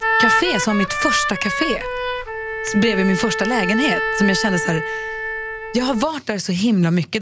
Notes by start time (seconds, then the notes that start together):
0.00 A4
0.43 B4
0.68 C#5
0.87 D5
1.33 C#5
1.80 B4
2.26 A4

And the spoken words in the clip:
café som var mitt första café bredvid min första lägenhet som jag kände så här jag har varit där så himla mycket.